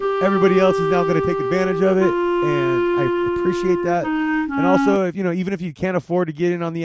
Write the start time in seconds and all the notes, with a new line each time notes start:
0.00 G4
1.98 F4
4.00 D#4
4.47 C#4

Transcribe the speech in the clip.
everybody else is now going to take advantage of it, and I appreciate that. And also, if you know, even if you can't afford to get in on the